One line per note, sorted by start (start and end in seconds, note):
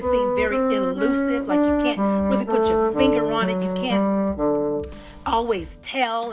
0.00 0.48 B3
0.50 0.95 C4
0.95 1.43 C#4
1.47 1.95 D4
1.95 2.43 G3
2.46 2.92 A3
2.92 3.39 D3
3.39 3.87 F#3
3.88 4.35 G3
4.35 4.83 D3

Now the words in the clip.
seem very elusive like you can't really put your finger on it you can't always tell.